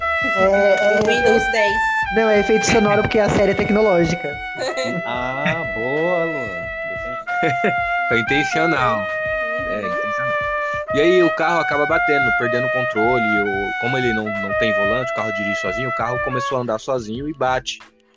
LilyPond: \new Staff \with { instrumentName = "trumpet" } { \time 4/4 \tempo 4 = 116 e''4 fis''4 g''4 a''4 | g''2 fis''2~ | fis''4 e''2.~ | e''2 f''2 |
g''8 f''8 dis''2 d''4~ | d''4 dis''4 fis''4 f''4 | dis''4 f''4 fis''4. e''8 | dis''4 e''2 d''8 cis''8 | }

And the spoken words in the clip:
É, é- Windows 10. não, é efeito sonoro porque a série é tecnológica. Ah, boa, Luan. Foi intencional. Uhum. É, intencional. E aí o carro acaba batendo, perdendo o controle. O, como ele não, não tem volante, o carro dirige sozinho, o carro começou a andar sozinho e bate.